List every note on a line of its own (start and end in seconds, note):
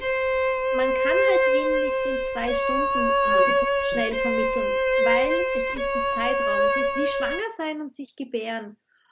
0.00 2.47 C5
2.47 4.11 C#5
4.11 5.76 C5
5.77 7.40 C#5